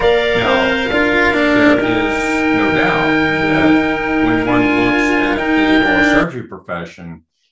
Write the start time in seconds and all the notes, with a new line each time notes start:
0.00 A#3 A#4 D5 F5
0.44 C4 C5
0.90 D4 F4 A#4
1.33 A#3 D4
1.78 D#4 G5
2.68 D#3
3.60 D#4
4.46 D4 F4 G#5
5.36 D#4 G5
5.83 D4